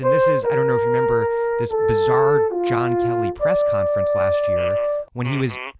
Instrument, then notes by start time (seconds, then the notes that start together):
horn
0.02 C5
0.43 A#4
1.69 A4
2.50 F4
3.39 D5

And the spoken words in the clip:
And this is I don't know if you remember this bizarre John Kelly press conference last year mm-hmm. when he was mm-hmm.